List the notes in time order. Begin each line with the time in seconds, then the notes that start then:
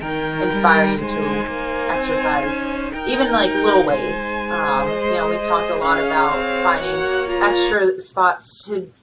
0.00 D#3 D#4 A#4 G5
0.52 G3
0.97 G#3 C5 G#5
1.46 A#3
1.94 C4
2.43 C#4
2.92 D#4 A#4 G5
3.87 G#3 C5 G#5
4.82 G#4 D#5
5.80 C#4 C#5 F5
6.28 C4
6.78 A#3 F#4 F#5
7.26 F4 A#5